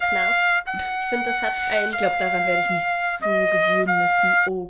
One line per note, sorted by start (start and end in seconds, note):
0.00 0.64 F5
0.66 1.92 F#5
1.92 3.19 F5
3.21 3.85 D#5
3.86 4.49 F5